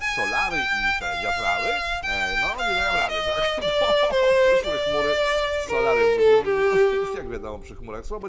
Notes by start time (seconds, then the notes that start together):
0.00 G#5
0.50 G5
1.00 F5
2.02 G5
2.58 F5
3.08 D#5
3.61 D5
4.10 C5
4.63 D5
5.68 A#4
6.18 A4
6.44 G4